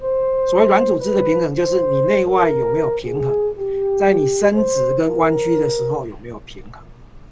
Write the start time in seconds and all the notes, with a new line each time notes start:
0.00 C5
0.99 B4
1.56 C5
2.26 A#4
3.04 G#4
3.56 G4
4.53 C5
5.04 A#4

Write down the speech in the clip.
所谓软组织的平衡，就是你内外有没有平衡，在你伸直跟弯曲的时候有没有平衡。